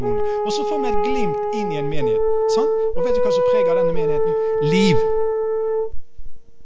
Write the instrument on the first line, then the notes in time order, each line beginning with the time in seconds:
horn
0.01 G#4
1.99 A4
2.95 B4
3.93 A4